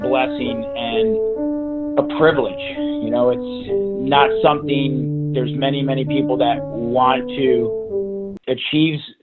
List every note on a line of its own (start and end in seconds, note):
0.00 0.44 D4
0.45 0.91 C#4
0.91 1.35 A3
1.35 2.27 D4
2.31 2.74 C#4
2.74 3.19 D4
3.19 3.65 B3
3.67 4.13 G3
4.14 4.59 A3
4.59 6.06 D3
6.06 6.52 D4
6.53 6.99 C#4
6.99 7.44 B3
7.44 7.89 A3
7.89 8.35 G3